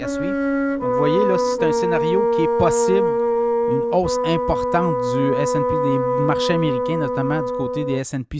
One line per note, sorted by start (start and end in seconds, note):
0.00 0.79 C#4
0.79 1.57 B3
1.57 3.97 A#3
4.01 7.99 B3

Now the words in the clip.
à suivre. Donc, vous voyez, là, c'est un scénario qui est possible une hausse importante du S&P, des marchés américains, notamment du côté des S&P